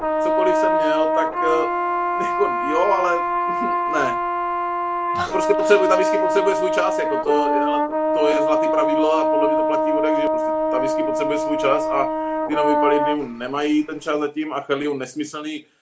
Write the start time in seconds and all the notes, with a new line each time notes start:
0.00 D#4
1.32 F4
5.28 D#4
7.27 D4
7.89 D#4
12.52 D4